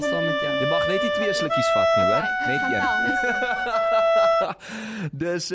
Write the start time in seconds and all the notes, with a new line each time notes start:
0.01 D5
1.49 E5
2.21 F#5
3.70 E5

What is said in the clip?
net saam een met jou. Jy mag net nie twee slukkies vat nie, hoor. Okay, Net gaan een. Tel, net. Dis